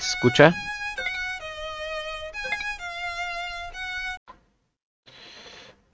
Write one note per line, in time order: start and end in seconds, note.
0.00 0.46 F#5
0.50 0.96 G#5
0.96 1.40 F#5
1.40 2.32 D#5
2.33 2.78 G#5
2.78 3.71 F5
3.73 4.17 F#5